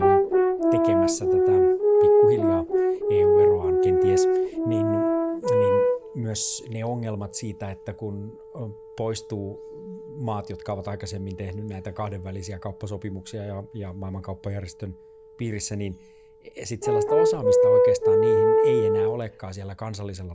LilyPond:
\new Staff \with { instrumentName = "horn" } { \time 4/4 \tempo 4 = 100 g'8 fis'8 e'4 fis'4 gis'4 | e'8 fis'8 gis'4 fis'4. e'8~ | e'4 b'4 a'2~ | a'1~ |
a'1~ | a'1~ | a'1 | gis'8 a'8 b'4 a'2 | }